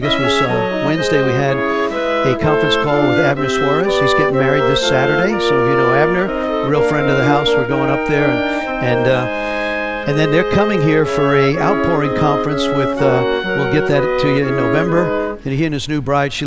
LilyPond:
<<
  \new Staff \with { instrumentName = "oboe" } { \time 4/4 \tempo 4 = 125 e''4 dis''2 cis''4 | e''4 c''4 f''4 e''4 | d''4 e''4 f''4 d''4~ | d''4 dis''4 f''2 |
g''2. gis''4~ | gis''4 dis''2 e''4 | cis''4 dis''4 e''4 fis''4~ | fis''4 dis''4 cis''4 b'4 | }
  \new Staff \with { instrumentName = "clarinet" } { \time 4/4 dis''8 cis''4. c''4 gis'4 | b'4 a'4. b'8 c''4 | d''4 c''2 ais'4~ | ais'4. a'8 ais'2~ |
ais'2 c''2~ | c''2. cis''4 | gis'2. fis'4 | ais'4 b'4 gis'2 | }
  \new Staff \with { instrumentName = "horn" } { \time 4/4 e'8 gis'8 a'8 dis'8 gis'8 fis'8 e'4~ | e'2 f'4 g'4~ | g'2 f'2~ | f'4 dis'4 d'8 dis'8 f'8 d'8 |
dis'1~ | dis'4 gis'2. | e'4 dis'4 cis'2 | fis'2 e'4 dis'4 | }
  \new Staff \with { instrumentName = "bassoon" } { \time 4/4 cis'4 fis4 gis4 cis4 | gis4 a4 d'4 c'4 | b4 c'8 ais8 a4 ais4~ | ais4 c'4 ais8 c'8 d'8 ais8 |
dis'4 d'4 c'8 ais8 gis4~ | gis2. cis4 | cis'4 c'4 cis'4 ais4 | fis4 b4 cis'4 gis4 | }
>>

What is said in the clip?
guess it was uh, Wednesday, we had a conference call with Abner Suarez. He's getting married this Saturday. Some of you know Abner, real friend of the house. We're going up there, and and uh, and then they're coming here for a outpouring conference with, uh, we'll get that to you in November. And he and his new bride, she